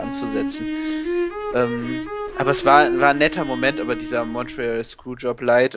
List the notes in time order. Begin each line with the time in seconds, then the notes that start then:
0.00 C#4
0.53 D#4
1.04 F4
1.30 G#4
1.57 A#4
1.82 D#4
2.05 G#4
2.34 F#4
2.60 F4
3.11 D#4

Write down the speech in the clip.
anzusetzen. Ähm, aber es war, war ein netter Moment, aber dieser Montreal Screwjob Light